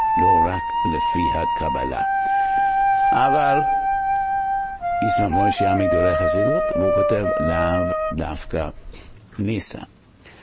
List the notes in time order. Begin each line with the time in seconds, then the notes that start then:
0.00 A5
0.50 A#5
1.92 G5
4.80 F5
5.30 G5
5.56 F5
5.77 D#5
6.72 D5
7.20 D#5